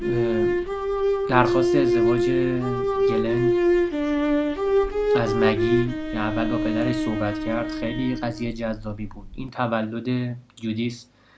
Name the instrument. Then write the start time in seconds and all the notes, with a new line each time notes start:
viola
0.00 F4
0.66 G4
1.31 F4
2.61 G4
3.26 F4
3.91 D4
4.56 G4
4.90 G#4
5.24 G4
5.56 F4
5.87 D#4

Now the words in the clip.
درخواست ازدواج گلن از مگی که اول با پدرش صحبت کرد خیلی قضیه جذابی بود. این تولد جودیس